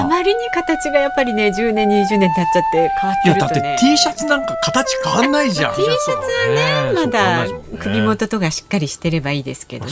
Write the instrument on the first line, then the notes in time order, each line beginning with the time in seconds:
flute
0.00 F#5
1.75 G5
2.08 A5
2.75 G5
3.44 F5
4.16 E5
4.84 C5
5.54 D5
6.21 C5
6.92 B4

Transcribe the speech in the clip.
あまりに形がやっぱりね10年20年経っちゃって変わっいや、てるとね。だって T シャツなんか形変わんないじゃん。T シャツはねまだ 首元とかしっかりしてればいいですけどね。